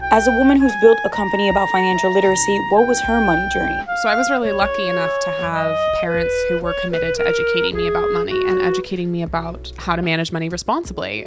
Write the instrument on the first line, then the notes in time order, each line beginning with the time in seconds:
clarinet
0.00 G5
0.59 G#5
1.11 A#5
2.75 G5
3.86 F5
4.42 C#5
5.52 D#5
6.06 B4
6.63 C#5
6.91 B4
7.16 A#4
7.72 G#4
8.27 F#4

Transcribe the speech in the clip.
As a woman who's built a company about financial financial literacy, what was her money journey? So I was really lucky enough to have parents who were committed to educating me about money and educating me about how to manage money responsibly.